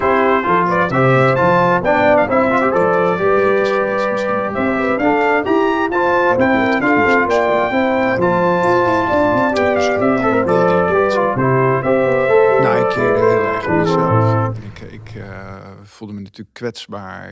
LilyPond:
<<
  \new Staff \with { instrumentName = "trumpet" } { \time 4/4 \tempo 4 = 132 c''4. d''8 e''4 a''4 | g''8. f''16 e''4 d''2~ | d''2 e''4 f''4 | ais''4 a''4 g''4 f''4 |
g''2 a''2~ | a''4 g''8 f''8 e''4 d''4~ | d''4 c''4 e''2 | d''4 c''4 b'8 a'4. | }
  \new Staff \with { instrumentName = "horn" } { \time 4/4 g'4 a'8 b'8 c''2 | d''4 c''2 b'4~ | b'2 c''8 b'8 a'4 | g'4 c''4. ais'8 a'4 |
d''4 c''2. | d''2~ d''8 c''4. | b'4 g'4 c''2~ | c''8 b'4 a'8 gis'4 e'4 | }
  \new Staff \with { instrumentName = "trombone" } { \time 4/4 e'4 f'4 g'4 f'4 | d'4 e'8 f'16 g'16 a'4 g'4~ | g'2. d'4 | g'4 f'4 e'4 f'4~ |
f'4 e'4 f'2~ | f'4 g'4. a'16 ais'16 a'4 | g'8 f'8 e'4 g'4 a'4~ | a'8 e'4. d'8 c'4. | }
  \new Staff \with { instrumentName = "tuba" } { \time 4/4 c'4 f4 c4 f4 | b4 c'4 f4 g4~ | g2 c'4 d'4 | e'4 f'4 c'4 d'8 c'8 |
ais4 c'4 f4 f'8 e'8 | d'8 c'8 b4 c'4 f4 | g4 c4 c'8 b8 a8 g8 | fis8 gis8 a4 e4 a,4 | }
>>